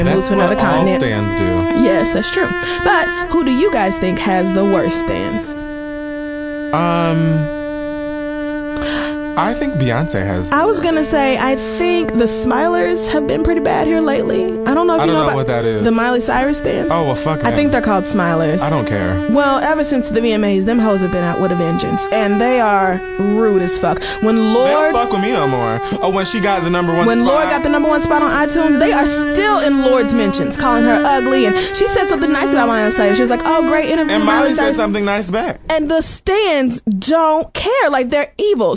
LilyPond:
\new Staff \with { instrumentName = "cello" } { \time 4/4 \tempo 4 = 55 c'4 e'4 f'4 e'4~ | e'4 d'2.~ | d'2 a2~ | a2. d'4~ |
d'2. g'4~ | g'4 fis'4 g'2 | f'4 e'4 d'4 cis'4 | d'8 fis'8 g'8 cis'8 fis'8 e'8 dis'4 | }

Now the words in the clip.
and move to another what all continent. stands do. yes, that's true. But who do you guys think has the worst stands? Um, I think Beyonce has. I was worst. gonna say I think the Smilers have been pretty bad here lately. I don't know if I you don't know, know about what that is. the Miley Cyrus dance. Oh well, fuck. I think they're called Smilers. I don't care. Well, ever since the VMAs, them hoes have been out with a vengeance, and they are rude as fuck. When They don't Lord, fuck with me no more. Oh, when she got the number one. when spot, Lorde got the number one spot on iTunes, they are still in Lorde's mentions, calling her ugly, and she said something nice about Miley Cyrus. She was like, "Oh, great interview, and Miley Miley said Cyrus." something nice back. And the stands don't care, like they're evil.